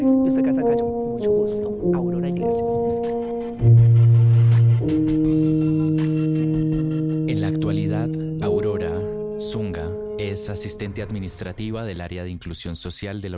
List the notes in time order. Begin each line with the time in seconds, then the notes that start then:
0.00 C4
0.59 A#3
1.19 G#3
1.82 F3
2.39 A#3
3.61 A#2
4.83 D#3
8.40 G#3